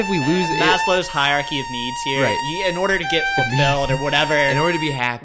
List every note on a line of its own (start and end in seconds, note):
0.00 1.00 A5
1.00 3.00 A#5
3.02 3.50 G5
3.50 3.75 A5
3.75 5.00 A#5